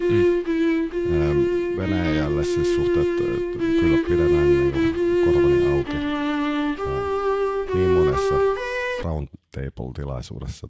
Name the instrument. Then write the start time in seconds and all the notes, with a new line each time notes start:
viola
0.00 F4
0.45 E4
0.91 F4
1.80 D#4
2.25 F4
3.59 E4
4.05 F4
4.74 E4
4.94 F4
5.86 D4
6.77 G4
7.68 F#4
8.12 G4
8.56 B4